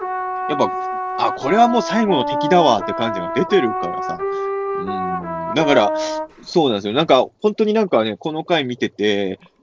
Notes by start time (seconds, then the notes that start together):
0.00 F#4
1.41 E4
2.07 D4
2.79 E4
3.49 F#4
4.18 G4
4.86 F#4
5.22 E4
5.58 D#4